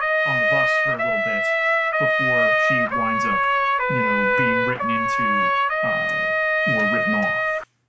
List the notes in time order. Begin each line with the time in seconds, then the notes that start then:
0.00 D#5
0.98 E5
1.92 D#5
2.90 C#5
3.79 B4
4.79 C#5
5.69 D#5